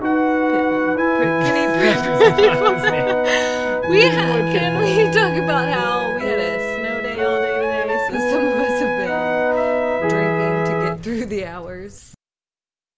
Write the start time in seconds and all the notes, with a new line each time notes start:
0.00 D#4 F#4 B4 F#5
0.95 E4 G#5
1.91 B3 F#5
2.89 D#4
3.82 E3 E4 G#5
5.73 F#3
6.19 G#3 E5
7.14 A3 C#5 F#5
7.61 G#5
7.87 A5
8.11 B3 B4 G#5
9.05 D#4 F#5
9.55 E5
9.99 E3 G#4